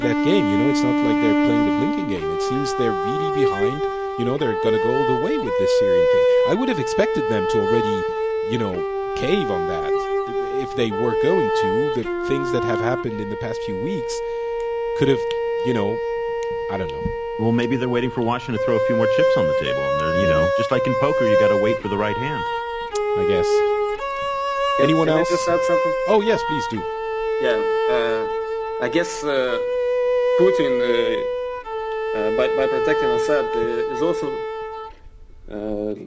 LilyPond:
\new Staff \with { instrumentName = "violin" } { \time 4/4 \tempo 4 = 55 d'2 g'2 | a'4 b'4 a'2 | g'2 a'4 f'4 | ais'1~ |
ais'4 c''4 cis''4 c''4 | ais'4 gis'4 cis''4 c''4 | ais'8 a'2~ a'8 b'4~ | b'4 a'2. | }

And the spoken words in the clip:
that game. You know, it's not like they're playing the blinking game. It seems they're really behind. You know, they're going to go all the way with this Syrian thing. I would have expected them to already, you know, cave on that if- if they were going to. The things that have happened in the past few weeks could have, you know, I don't know. Well, maybe they're waiting for Washington to throw a few more chips on the table, and they're you know just like in poker, you got to wait for the right hand. I guess. Can, Anyone can else? I just add something? Oh yes, please do. Yeah, uh, I guess uh, Putin, uh, uh, by, by protecting Assad, uh, is also uh,